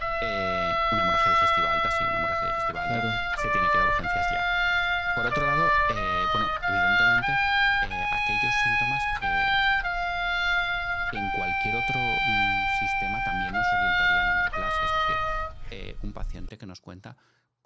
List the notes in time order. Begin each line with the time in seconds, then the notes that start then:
0.00 E5
2.74 F5
3.37 D5
4.02 F5
5.30 D5
5.94 D#5
6.61 F5
7.21 G5
7.90 G#5
9.21 G5
9.83 F5
11.14 G5
13.53 F5
14.52 D#5